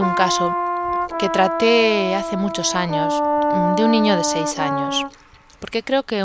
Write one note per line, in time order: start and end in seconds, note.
0.00 1.10 F4
1.10 2.88 E4
2.88 4.55 D4
4.55 5.11 C#4